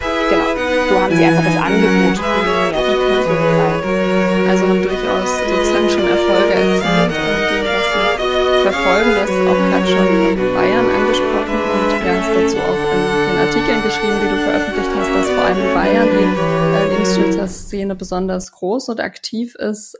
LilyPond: <<
  \new Staff \with { instrumentName = "violin" } { \time 4/4 \tempo 4 = 110 e''4 fis''4 gis''4 fis''4 | e''4 dis''4 cis''2~ | cis''4 dis''2 d''4 | dis''8 f''8 fis''4 f''4 dis''4 |
f''4 cis''2 b'4~ | b'4 e''2 fis''4~ | fis''2.~ fis''8 e''8 | d''8 cis''8 b'4 cis''2 | }
  \new Staff \with { instrumentName = "violin" } { \time 4/4 b'2. ais'4 | b'8 cis''8 dis''8 b'4. ais'4~ | ais'4 b'2 ais'4~ | ais'8 d''8 dis''4 d''4 dis''4 |
cis''8 b'4. ais'4 fis'4~ | fis'4 b'4 a'2~ | a'2. fis'4~ | fis'4 b'2 ais'4 | }
  \new Staff \with { instrumentName = "viola" } { \time 4/4 gis'4 dis'4 e'8 dis'8 cis'4 | gis'4 fis'4 gis'4 fis'4~ | fis'2 f'2 | fis'8 gis'8 ais'4. gis'8 fis'4 |
gis'4 fis'8 cis'8 fis'8 e'8 d'4~ | d'2 cis'4 d'4~ | d'2. cis'4 | b8 cis'8 d'4 g'4 fis'8 e'8 | }
  \new Staff \with { instrumentName = "cello" } { \time 4/4 e'4 b4 e4 fis4 | gis8 ais8 b4 e4 fis4~ | fis4 b4 gis4 ais8 gis8 | fis8 f8 dis8 dis'8 ais4 b4 |
cis'8 b8 fis2 b,4 | b8 a8 gis4 a4 d4~ | d2 d'4 ais4 | b8 a8 g8 fis8 e4 fis4 | }
>>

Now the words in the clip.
genau, so haben sie einfach das Angebot minimiert, okay. auf jeden Fall. Also haben durchaus sozusagen schon Erfolge erzielt in dem, was sie verfolgen. Du hast auch gerade schon ähm, Bayern angesprochen und ja, hast dazu auch in den Artikeln geschrieben, die du veröffentlicht hast, dass vor allem in Bayern die äh, Lebensschützerszene besonders groß und aktiv ist.